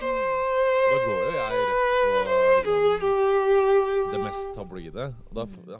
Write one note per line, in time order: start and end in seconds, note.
0.00 1.50 C5
1.50 2.26 B4
2.26 2.64 C5
2.64 3.01 G#4
3.01 4.53 G4